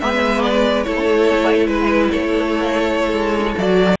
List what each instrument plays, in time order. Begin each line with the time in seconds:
0.00 cello G#3, viola B3, violin B4 E5
0.42 violin D5
0.83 cello A3, viola E4, violin A4 C#5
1.66 cello G#3, violin B4
2.11 cello A3, violin A4 C#5
3.12 cello G#3
3.58 cello F#3, viola F#4, violin D5